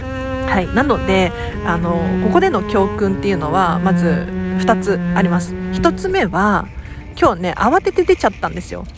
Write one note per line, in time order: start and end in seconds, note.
0.00 0.61 C4
0.64 0.90 C#4
0.90 1.20 C4
1.20 1.51 A#3
1.53 1.81 G#3
1.81 2.42 F#3
2.44 3.02 G#3
3.02 3.62 C#3
3.64 4.25 F3
4.25 4.85 F#3
4.85 5.46 F3
5.46 6.07 F#3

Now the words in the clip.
はい、なので あのここでの教訓っていうのはまず2つあります。1つ目は 今日ね慌てて出ちゃったんですよ。